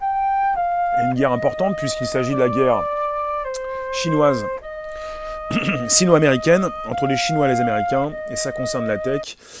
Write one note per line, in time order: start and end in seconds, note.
0.00 0.56 G5
0.56 1.13 F5
1.15 2.31 D#5
2.31 3.44 D5
3.44 4.59 C5
4.60 6.90 D#5
6.90 8.06 F5
8.08 9.23 D#5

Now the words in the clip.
Et une guerre importante puisqu'il s'agit de la guerre chinoise sino-américaine entre les Chinois et les Américains, et ça concerne la tech.